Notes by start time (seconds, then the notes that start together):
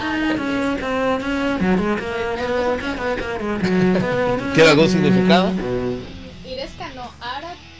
0.00 D#4
0.37 C#4
0.81 C4
1.20 C#4
1.60 F#3
1.77 G#3
1.99 A#3
2.38 B3
2.81 C#4
2.97 B3
3.20 A#3
3.40 G#3
3.61 F#3
4.00 B3
4.39 C#4
4.78 F#3
5.60 B2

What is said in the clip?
Ara Iresca. Ah, Pues me lo puso mi abuelo. ¿Tiene algún significado? Mm, Iresca no, Ara